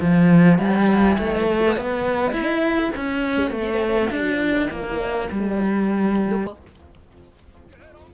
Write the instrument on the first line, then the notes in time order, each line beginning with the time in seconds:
cello
0.00 F3
0.58 G3
1.18 A3
1.76 B3
2.32 E4
2.96 C#4
3.50 A3
4.10 D4
4.70 A#3
5.31 G3